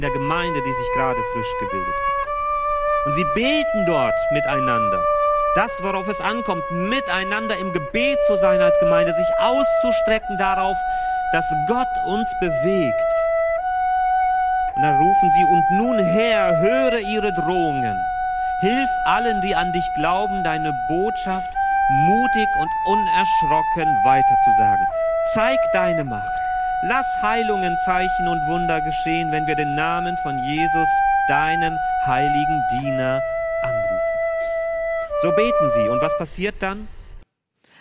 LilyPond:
\new Staff \with { instrumentName = "flute" } { \time 4/4 \tempo 4 = 53 b'4. cis''8 d''4 e''4 | d''4 cis''2 d''4 | e''4 fis''2 e''4 | fis''4 g''4 e''4 fis''4~ |
fis''2. g''4 | a''4 g''4 e''4 fis''4~ | fis''2. g''4 | fis''4 e''2 d''4 | }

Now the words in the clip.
der Gemeinde, die sich gerade frisch gebildet hat. Und sie beten dort miteinander. Das, worauf es ankommt, miteinander im Gebet zu sein als Gemeinde, sich auszustrecken darauf, dass Gott uns bewegt. Und dann rufen sie, und nun Herr, höre ihre Drohungen. Hilf allen, die an dich glauben, deine Botschaft mutig und unerschrocken weiterzusagen. Zeig deine Macht. Lass Heilungen, Zeichen und Wunder geschehen, wenn wir den Namen von Jesus, deinem heiligen Diener, anrufen. So beten sie. Und was passiert dann?